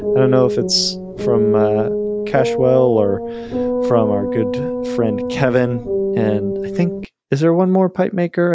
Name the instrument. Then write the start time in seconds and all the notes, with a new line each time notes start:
tuba
0.00 G#3
0.58 F#3
1.18 G#3
2.33 A#3
3.52 B3
5.85 G3